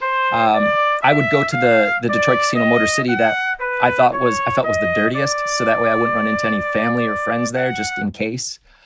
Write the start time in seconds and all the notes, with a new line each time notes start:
0.00 C5
0.53 D5
1.01 E5
1.51 F5
2.07 D5
2.54 D#5
3.07 F#5
3.59 B4
4.11 C#5
4.63 D#5
5.13 D5
7.55 F#5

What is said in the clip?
Um, I would go to the, the Detroit casino Motor City that I thought was, I felt was the dirtiest. So that way I wouldn't run into any family or friends there just in case.